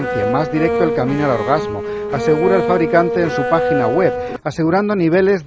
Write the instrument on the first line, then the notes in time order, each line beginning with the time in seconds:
double bass
0.00 B3
0.54 A#3
1.07 G#3
2.15 A#3
3.27 B3